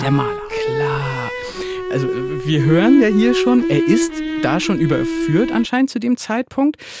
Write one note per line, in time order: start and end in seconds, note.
0.00 0.48 G#4
0.49 1.00 A4
1.00 1.52 B4
1.52 2.55 F#4
2.56 3.06 E4
3.06 3.58 F#4
3.59 4.09 E4
4.09 4.61 D#4
4.63 5.65 E4